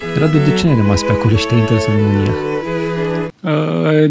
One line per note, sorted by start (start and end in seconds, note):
0.00 0.32 E3
0.00 0.66 B3
0.00 0.32 G#4
0.00 0.66 E5
0.32 0.64 F#3
0.32 0.65 A4
0.64 1.30 G#3
0.64 1.98 E4
0.64 1.32 B4
1.32 1.98 A3
1.32 2.63 A4
1.32 1.98 C#5
1.98 2.64 D3
1.98 2.61 F#4
1.98 3.30 B4
2.61 3.30 E3
2.61 2.94 E4
2.61 3.29 G#4
2.95 3.28 D4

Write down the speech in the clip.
Radu, de ce ai rămas pe acolo și te-ai întors în România? Uh,